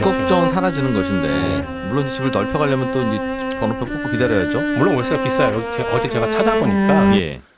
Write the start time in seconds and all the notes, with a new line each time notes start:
0.00 C4
0.54 C#4
1.64 C4
3.87 D4
4.98 C4
5.53 A#3
6.08 A3
6.64 G3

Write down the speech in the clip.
걱정은 사라지는 것인데 네. 물론 이제 집을 넓혀 가려면 또 이제 번호표 뽑고 기다려야죠. 물론 월세가 비싸요. 여기 제- 어제 제가 찾아보니까 예.